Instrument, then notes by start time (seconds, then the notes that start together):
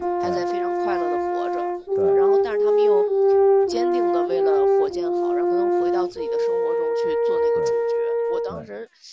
horn
0.00 F4
1.87 G4
2.47 G#4
3.07 G4
3.67 F4
4.27 G4
4.89 F4
6.16 A#4